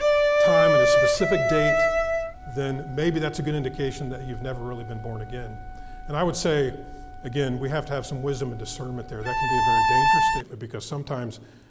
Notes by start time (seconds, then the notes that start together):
0.00 D5
1.19 E5
2.33 F#5
9.25 A5